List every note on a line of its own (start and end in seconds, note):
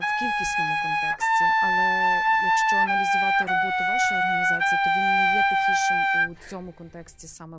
0.00 1.14 G#5
1.20 2.87 A5
2.87 3.44 G5
3.46 4.59 F#5
4.59 6.31 G5